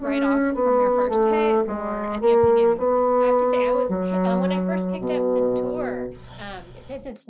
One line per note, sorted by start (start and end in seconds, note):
0.00 0.54 C#4
0.54 1.08 B3
1.08 1.64 A3
1.66 2.21 G#3
2.21 2.76 A#3
2.77 3.88 B3
3.88 4.98 F#3
4.98 6.10 B2